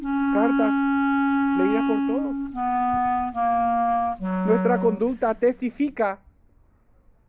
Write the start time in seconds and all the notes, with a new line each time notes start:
0.00 C#4
2.52 B3
3.32 A#3
4.18 F#3